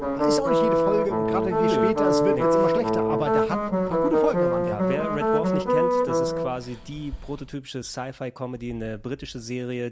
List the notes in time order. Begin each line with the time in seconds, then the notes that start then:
0.00 C#3
0.18 D3
0.44 E3
1.07 A2
1.49 A3
1.94 D3
2.38 E3
2.80 A2
3.24 A3
3.49 G#3
3.70 F#3
3.90 E3
4.10 D#3
4.32 F3
4.78 F#3
4.97 G#3
5.19 A3
5.42 F#3
5.64 B3
6.06 E3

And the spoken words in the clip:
ist auch nicht jede Folge und gerade je Nö. später es wird, Nee. wird's immer schlechter, aber der hat ein paar gute Folgen am Anfang. Ja, wer Red Dwarf nicht kennt, das ist quasi die prototypische Sci-Fi-Comedy, eine britische Serie,